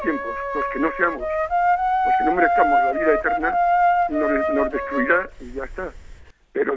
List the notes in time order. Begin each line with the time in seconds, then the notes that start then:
0.00 C#5
1.18 D#5
1.49 F5
1.76 F#5
2.35 F5
2.93 D#5
3.25 F5
3.40 F#5
3.51 F5
4.11 D#5
4.72 C#5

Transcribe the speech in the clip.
tiempos, los que no seamos, los que no merezcamos la vida eterna, nos, destruirá y ya está. Pero